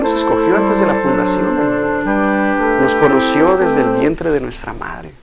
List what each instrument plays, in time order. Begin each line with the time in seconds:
0.00 bassoon A3, clarinet E4, oboe A4, flute C5
0.54 bassoon G3
1.02 bassoon F#3, clarinet D4
1.54 bassoon D3
2.04 bassoon G3, oboe G4, flute B4
2.58 bassoon A3
3.05 bassoon C4, clarinet E4, flute A4
3.56 bassoon A3, clarinet C4, flute B4
3.84 flute C5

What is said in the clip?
nos escogió antes de la fundación del mundo. Nos conoció desde el vientre de nuestra madre